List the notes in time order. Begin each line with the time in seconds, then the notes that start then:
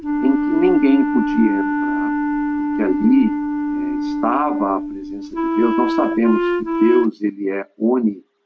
0.00 D4
5.32 E4
6.20 F4
6.62 E4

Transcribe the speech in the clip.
em que ninguém podia entrar, porque ali é, estava a presença de Deus. Nós sabemos que Deus ele é onipresente